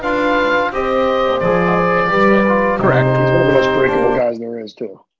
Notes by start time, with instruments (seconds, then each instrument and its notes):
0.00 double bass D4, trombone F4, horn B4, oboe F5
0.70 double bass C4, trombone G4, horn C5, oboe D#5
1.40 double bass F3, trombone G#4, oboe D5
2.08 double bass G3, trombone G4, horn B4
2.47 trombone F4
2.79 double bass C3, trombone D#4, horn G4, oboe C5
3.51 double bass C4
3.86 double bass A#3, trombone D4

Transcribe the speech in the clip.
with overpowered hitters, right? Correct. Yeah, he's one of the most breakable guys there is, too.